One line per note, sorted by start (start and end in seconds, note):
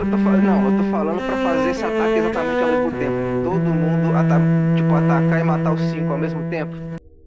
0.02 1.18 G3
1.18 1.76 C4
1.76 2.34 A3
2.34 2.92 B3
2.92 3.50 B2
3.50 6.98 E3